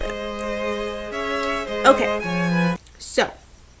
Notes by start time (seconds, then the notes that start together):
0.00 G#3 G#4 C5 D#5
1.10 C#4 C#5 E5
1.65 G#3 C5 D#5
2.19 F3 C#5 G#5
2.50 B4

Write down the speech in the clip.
it. Okay. So,